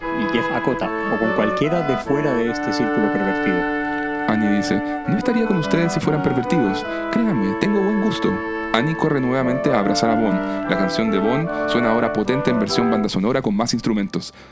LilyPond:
<<
  \new Staff \with { instrumentName = "flute" } { \time 4/4 \tempo 4 = 147 b'2 cis''4 d''4 | e''4 cis''4 fis''2~ | fis''1~ | fis''4.~ fis''16 e''4 fis''4~ fis''16~ |
fis''8. e''4 cis''2~ cis''16~ | cis''2. d''4 | f''4 e''2. | d''2 b'4 g'4 | }
  \new Staff \with { instrumentName = "oboe" } { \time 4/4 gis'2 a'2 | b'4 a'2.~ | a'1~ | a'8. b'2 ais'4 b'16~ |
b'4.~ b'16 a'2~ a'16~ | a'1~ | a'4 ais'4 g'4 a'8 g'8 | fis'2 d'4 e'4 | }
  \new Staff \with { instrumentName = "clarinet" } { \time 4/4 e'2. fis'4 | b4 e'4 d'2~ | d'1~ | d'4.~ d'16 cis'8 b8 cis'4 d'16~ |
d'8. e'2.~ e'16~ | e'2. a4 | d'2. cis'4 | a2 g8 a8 b4 | }
  \new Staff \with { instrumentName = "bassoon" } { \time 4/4 e2 a8 gis8 fis4 | gis4 a4 d2~ | d2~ d8. d'4~ d'16~ | d'16 cis'8 b8 a8 g4 fis4 b16~ |
b16 a8 gis4 a2~ a16~ | a2. f8 e8 | d4 g4 e4 a4 | d2 g8 fis8 e4 | }
>>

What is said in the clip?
Y Jeff acota, o con cualquiera de fuera de este círculo pervertido. Annie dice, no estaría con ustedes si fueran pervertidos. Créanme, tengo buen gusto. Annie corre nuevamente a abrazar a Bond. La canción de Bond suena ahora potente en versión banda sonora con más instrumentos.